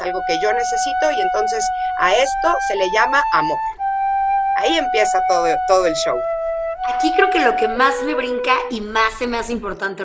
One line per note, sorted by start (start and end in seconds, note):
0.00 2.23 F#5
2.23 2.73 G5
2.75 3.75 A5
3.77 4.75 G5
4.75 5.75 F#5
5.75 6.75 E5
6.75 7.74 F#5
7.74 8.74 B4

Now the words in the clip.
algo que yo necesito y entonces a esto se le llama amor. Ahí empieza todo, todo el show. Aquí creo que lo que más me brinca y más se me hace importante,